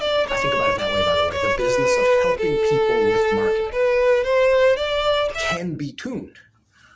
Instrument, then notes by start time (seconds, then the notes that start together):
violin
0.00 D5
0.28 C#5
0.78 D5
1.32 C#5
1.57 B4
2.38 A4
3.72 B4
4.24 C5
4.76 D5
5.35 E5